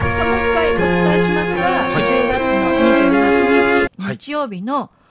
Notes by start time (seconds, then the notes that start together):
0.00 A#3 F4 A#4 C#5
0.76 F3 G#4 G#5
1.55 C4 C#5 G5
1.96 A#3
2.35 C4 E4 C5
2.74 C#4
3.10 F4 G#4 F5